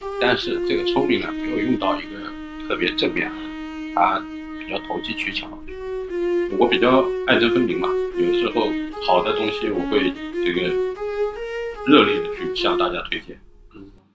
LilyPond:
\new Staff \with { instrumentName = "viola" } { \time 4/4 \tempo 4 = 148 g'4 f'2 dis'4~ | dis'8 d'8 dis'2.~ | dis'1~ | dis'2 fis'4 f'4 |
fis'2 f'4 fis'4 | f'4 dis'4 gis'2 | cis'4 dis'8 f'8 fis'4 gis'4 | ais'4 gis'4. fis'8 f'4 | }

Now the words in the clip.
但是这个聪明呢，没有用到一个特别正面，他比较投机取巧。我觉得我比较爱憎分明嘛，有的时候好的东西我会这个热烈的去向大家推荐，嗯，